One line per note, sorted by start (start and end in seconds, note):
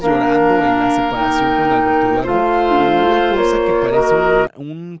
0.00 2.23 A#3
0.00 1.12 D4
0.00 2.22 A#4
0.00 1.13 F5
1.13 2.23 D#4
1.13 2.25 G5
2.22 3.35 A3
2.22 3.90 F4
2.22 3.89 C5
2.22 3.37 F5
3.35 4.46 A#3
3.35 3.91 C#5
3.91 4.47 F#4
3.91 4.47 A#4
3.91 4.47 D#5